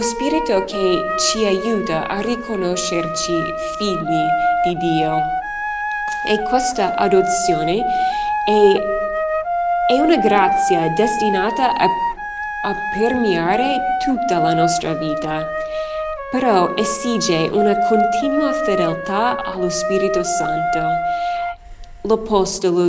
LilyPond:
\new Staff \with { instrumentName = "flute" } { \time 4/4 \tempo 4 = 89 ais'4 dis''4 cis''2 | dis''2 f''4 fis''4 | gis''4. fis''8 f''4. fis''8 | gis''4 dis''4 f''4 g''4 |
gis''4 ais''4 gis''2 | fis''4 f''4 dis''2 | cis''2 f''4 dis''4 | cis''4 dis''4 f''2 | }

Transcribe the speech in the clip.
spirito che ci aiuta a riconoscerci figli di Dio. E questa adozione è, è una grazia destinata a, a permeare tutta la nostra vita, però esige una continua fedeltà allo Spirito Santo. L'Apostolo